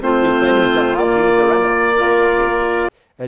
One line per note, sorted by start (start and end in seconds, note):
0.00 0.95 A3
0.00 0.97 C4
0.00 1.93 F4
0.00 0.98 C5
0.95 2.89 A#3
0.95 1.94 A#3
0.95 2.89 D5
1.93 2.89 F4
1.93 2.89 A#4